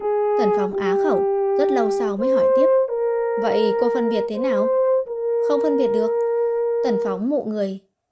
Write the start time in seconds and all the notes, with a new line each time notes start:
0.00 G#4
0.71 G4
2.18 C5
2.88 A#4
4.33 C5
5.06 A#4